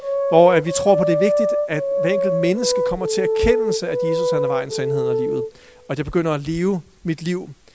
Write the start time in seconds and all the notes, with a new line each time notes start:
0.00 C#5
0.41 B4
0.65 C#5
0.86 D5
1.71 C#5
2.54 B4
2.97 A4
3.82 B4
4.68 A4